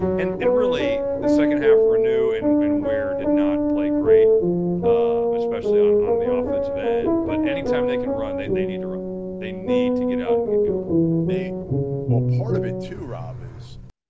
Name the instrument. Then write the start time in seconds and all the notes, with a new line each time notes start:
tuba
0.00 F#3
0.41 B3
0.79 C#4
1.22 D4
1.61 A3
2.41 D4
2.82 C#4
3.23 D4
4.04 A3
4.41 F3
4.82 A#3
5.63 G#3
6.06 A#3
6.24 B3
6.45 C#4
6.83 A#3
7.05 E4
7.27 D#4
7.44 C#4
7.65 B3
8.05 C#4
8.48 F#3
9.66 B3
10.25 A#3
10.46 G#3
10.67 F#3
10.89 E3
11.25 F#3
11.70 C#3
12.07 B2
12.49 F#3